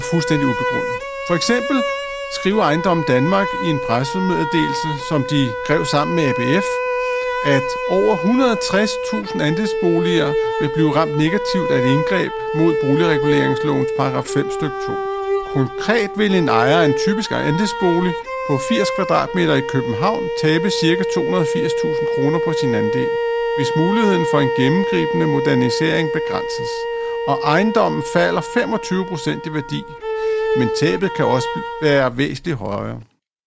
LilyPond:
\new Staff \with { instrumentName = "violin" } { \time 4/4 \tempo 4 = 60 b'4 cis''4. b'4. | ais'4 b'2.~ | b'4~ b'16 a'2 b'8.~ | b'16 a'2 g'4.~ g'16~ |
g'16 a'4 ais'4 c''4 ais'8.~ | ais'1~ | ais'1~ | ais'2 a'4 ais'4 | }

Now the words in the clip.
fuldstændig ubegrundet. For eksempel skriver Ejendom Danmark i en pressemeddelelse, som de skrev sammen med ABF, at over 160.000 andelsboliger vil blive ramt negativt af et indgreb mod boligreguleringslovens paragraf 5 stykke 2. Konkret vil en ejer af en typisk andelsbolig på 80 kvadratmeter i København tabe ca. 280.000 kroner på sin andel, hvis muligheden for en gennemgribende modernisering begrænses, og ejendommen falder 25% i værdi, men tabet kan også være væsentligt højere.